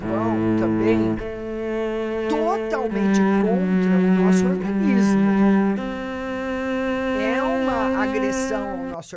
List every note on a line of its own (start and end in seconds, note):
0.02 1.17 A2
1.19 2.90 A3
2.90 3.45 G3
3.45 4.60 F#3
4.63 5.76 G3
5.76 8.94 C4